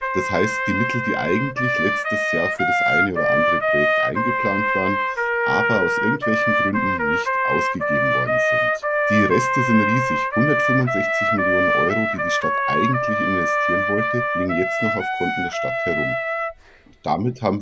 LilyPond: \new Staff \with { instrumentName = "trumpet" } { \time 4/4 \tempo 4 = 116 c''2. d''4 | dis''4 f''4 d''4 dis''4 | c''2 ais'2 | d''4 c''8 ais'8 c''4 d''4 |
dis''4 d''4 c''2 | d''4 e''4 d''4 e''8 d''8 | cis''4 d''2. | e''4 fis''4 e''2 | }